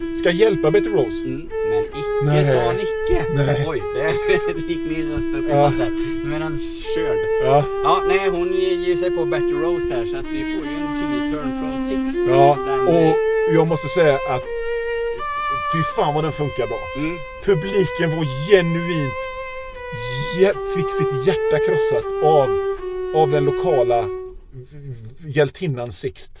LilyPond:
\new Staff \with { instrumentName = "viola" } { \time 4/4 \tempo 4 = 79 e'2 a'8 gis'8 a'4~ | a'4 gis'4 e'2~ | e'4 a'4 g'4 f'4~ | f'4. dis'8 d'4 c'4 |
f'8 g'8 a'4 c''4 ais'4 | d''4 c''2 b'4 | c''2 b'4 g'4 | a'4 g'4 fis'2 | }